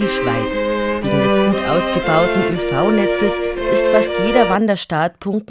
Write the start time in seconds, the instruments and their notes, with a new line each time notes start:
0.00 cello C4, viola D#4, violin G4 C5
0.51 cello G#3, violin C5
1.01 cello G3, viola G4, violin B4 D5
1.50 cello C4, violin C5 D#5
2.01 cello A3, viola F4, violin F5
2.54 cello A#3, violin A#4 D5
3.55 cello A3, violin C5
4.05 cello A#3, violin A#4 D5